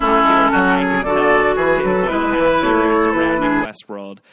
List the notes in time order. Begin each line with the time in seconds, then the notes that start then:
0.00 A3 C#4 E4 A4
0.23 G#3
0.51 F#3 F#4
0.80 G#4
1.02 D3 F#4 A4 D5
1.55 E3 G#4 B4
1.83 F#3 A4
2.08 G#3 E4 B4
2.37 E3
2.61 A3 C#5
2.88 A4
3.12 E3 B4
3.37 D4 G#4